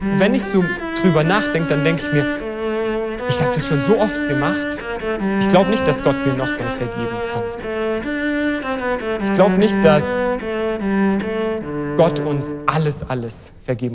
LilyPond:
\new Staff \with { instrumentName = "cello" } { \time 4/4 \tempo 4 = 150 g4 g'8 f'8 e'4 d'4 | cis'4 d'4 a2 | b4 cis'4 d'2 | ais8 a8 g4 c'4 cis'4 |
d'8 c'8 ais2 a4 | d'4. c'8 b8 a8 g8 fis8 | g4 b4 a4 g4 | a4 d2. | }